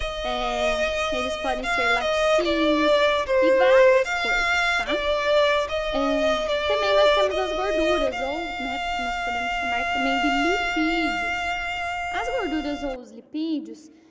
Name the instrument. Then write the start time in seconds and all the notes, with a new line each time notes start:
violin
0.00 D#5
1.63 F5
2.00 D#5
2.45 D5
3.26 C5
4.04 F5
4.86 D5
5.69 D#5
6.48 D5
7.30 D#5
8.11 F5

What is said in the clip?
é, eles podem ser laticínios e várias coisas, tá? É, também nós temos as gorduras, ou né, nós podemos chamar também de lipídios. As gorduras ou os lipídios,